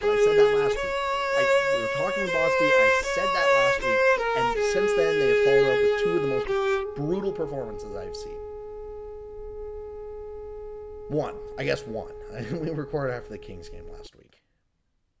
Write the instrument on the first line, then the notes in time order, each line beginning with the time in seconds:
violin
0.01 G#4
0.75 C#5
2.26 C5
3.03 C#5
3.81 C5
4.17 A#4
4.55 G#4
6.47 G4
6.84 G#4